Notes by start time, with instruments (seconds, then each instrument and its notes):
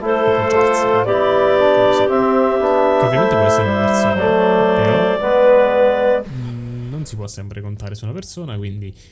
0.00 bassoon A3, trombone E4, clarinet A4 C5
0.55 trombone F4
1.04 bassoon B3, trombone E4, clarinet G4 D5
1.58 trombone D4
2.07 trombone C4, bassoon C4, clarinet E5
2.59 bassoon B3, trombone D4
3.12 bassoon A3, trombone E4, clarinet C5
3.64 bassoon G3
4.13 bassoon F#3, trombone A3, clarinet D5
5.19 bassoon G#3, trombone B3, clarinet B4